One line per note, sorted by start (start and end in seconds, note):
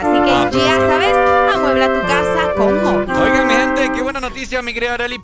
0.00 0.50 D4
0.00 0.50 F4
0.00 0.26 A4
0.00 0.51 F5
0.26 0.50 B4
0.50 1.01 C4
0.50 2.04 G4
0.50 1.02 C5
0.50 1.00 E5
1.00 1.52 B3
1.00 1.54 D5
1.00 1.51 F5
1.51 2.01 C4
1.51 2.55 C5
1.51 2.02 E5
2.01 2.52 F3
2.01 2.54 A4
2.01 3.05 D5
2.54 3.06 G3
2.54 2.79 G4
2.54 3.06 B4
2.79 3.05 F4
3.06 4.09 C4
3.06 4.13 D#4
3.06 4.09 G4
3.06 4.10 C5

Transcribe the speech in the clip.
Así que Ah, ya supuesto. sabes, amuebla tu casa con móvil. Oigan, mi gente, qué buena noticia, mi querida Arely.